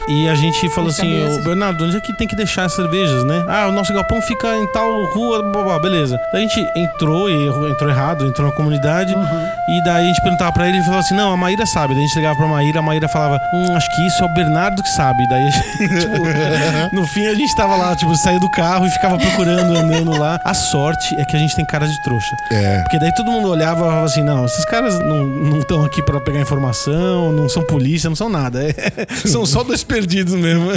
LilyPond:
\new Staff \with { instrumentName = "flute" } { \time 4/4 \tempo 4 = 69 a'4 e''2 d''4 | e''4 c''4 d''4 e''4 | d''2 e''4 f''4 | g''4 a''2 f''4~ |
f''4 g''4 gis''2 | a''8 gis''4 fis''8 e''4 fis''4~ | fis''4 gis''4 fis''4 e''4 | dis''4 cis''2 b'4 | }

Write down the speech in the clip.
E a gente falou Das assim: cabeças. Ô Bernardo, onde é que tem que deixar as cervejas, né? Ah, o nosso galpão fica em tal rua, blá, blá, beleza. Daí a gente entrou e entrou errado, entrou na comunidade. Uhum. E daí a gente perguntava pra ele e ele falou assim: não, a Maíra sabe. Daí a gente ligava pra Maíra, a Maíra falava: hum, acho que isso é o Bernardo que sabe. Daí a gente, tipo, no fim a gente tava lá, tipo, saía do carro e ficava procurando, andando lá. A sorte é que a gente tem cara de trouxa. É. Porque daí todo mundo olhava e falava assim: não, esses caras não estão aqui pra pegar informação, não são polícia, não são nada. É, são só dois perdidos mesmo.